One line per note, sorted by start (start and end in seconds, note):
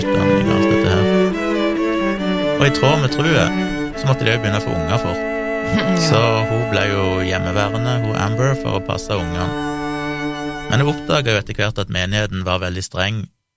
0.00 0.90 G3
0.00 0.43 D4
0.00 0.46 B4
0.00 0.44 B4
0.43 0.87 E4
0.43 1.33 A4
0.43 0.87 C#5
0.87 1.32 F#3
0.87 1.29 F#4
0.87 1.32 D5
1.29 1.75 G#3
1.29 2.16 E4
1.29 1.53 E5
1.35 1.77 B4
1.53 1.75 D5
1.76 1.99 A3
1.76 11.34 A4
1.76 2.18 C#5
1.99 2.18 G3
2.18 2.40 F#3
2.18 2.83 D4
2.18 2.61 D5
2.41 2.63 D3
2.61 3.07 A3
2.61 3.05 E5
2.84 3.04 C#4
3.04 3.28 D3
3.04 3.91 D4
3.04 3.92 F#5
3.28 3.48 E3
3.48 3.70 F#3
3.70 3.92 D3
3.92 9.14 A3
3.92 9.13 C#4
3.92 9.14 E5
9.13 11.32 D3
9.13 11.31 D4
9.13 11.33 F#5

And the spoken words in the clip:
utdanning og alt dette her. Og i tråd med truet så måtte de jo begynne å få unger fort, ja. så hun ble jo hjemmeværende, hun Amber, for å passe ungene. Men jeg oppdaga jo etter hvert at menigheten var veldig streng.